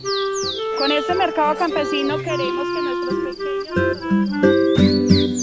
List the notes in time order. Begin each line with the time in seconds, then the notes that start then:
0.02 G4
0.54 A4
1.67 G4
2.26 F4
3.36 G4
3.68 F4
3.98 E4
4.28 D4